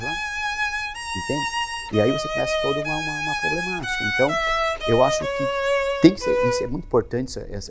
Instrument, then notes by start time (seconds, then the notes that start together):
violin
0.00 G#5
0.94 A#5
1.93 D#5
2.84 G#5
3.82 F#5
4.28 E5
4.80 D#5
5.21 C#5
6.20 B4